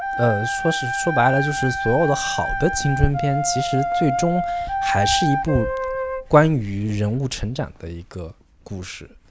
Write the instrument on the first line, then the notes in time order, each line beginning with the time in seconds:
flute
0.00 G5
3.12 F5
4.67 G5
5.47 C5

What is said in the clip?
呃，说是说白了，就是所有的好的青春片，其实最终还是一部关于人物成长的一个故事。